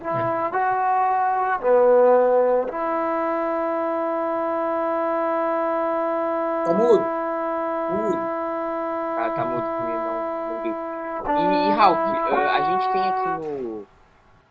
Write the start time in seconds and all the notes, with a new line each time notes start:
0.00 E4
0.53 F#4
1.60 B3
2.67 E4
11.26 D4
11.79 E4
12.34 F#4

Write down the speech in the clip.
É. Tá mudo? Mudo. Tá, tá mudo comigo, não, não liguei. E, e Ralph, uh, a gente tem aqui no,